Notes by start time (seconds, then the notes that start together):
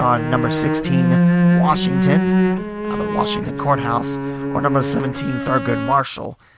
0.00 D#3
0.84 F3
1.73 F#3
2.57 G#3
3.44 C#3
5.13 C#4